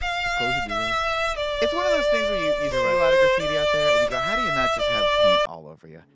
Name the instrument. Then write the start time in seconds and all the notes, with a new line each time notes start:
violin
0.01 F5
0.68 E5
1.36 D5
2.71 C5
3.39 D5
4.11 E5
4.79 D5